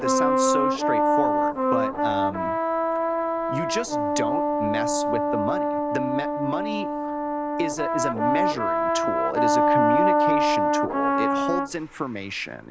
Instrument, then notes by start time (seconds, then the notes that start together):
trombone
0.00 C4
0.78 D4
1.54 C4
1.96 D4
2.33 E4
3.87 D4
7.77 E4
8.16 D4
8.56 E4
9.33 D4
10.92 C#4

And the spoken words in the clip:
This sounds so straightforward, but um, you just don't mess with the money. The me- money is a, is a measuring tool. It is a communication tool. It holds information.